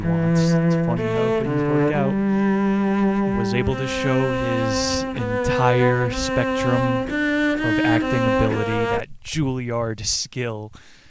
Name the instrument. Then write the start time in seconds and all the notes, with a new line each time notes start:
cello
0.03 E3
0.97 A3
1.45 D3
1.93 G3
3.71 C4
5.17 B3
6.11 C4
7.10 D4
7.58 D#4
8.01 C4
8.53 A#3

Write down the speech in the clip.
wants. It's funny how things work out. Was able to show his entire spectrum of acting ability, that Juilliard skill,